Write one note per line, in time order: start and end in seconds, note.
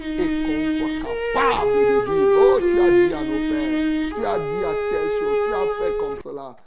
0.00 1.03 D#4
1.04 1.56 A#4
1.57 2.06 G#4
2.06 2.58 G4
2.59 3.11 F4
3.12 4.11 D#4
4.11 6.17 G#4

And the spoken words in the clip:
et qu'on soit capable de dire, oh, tu as dit à nos pères, tu as dit à telle chose, tu as fait comme cela.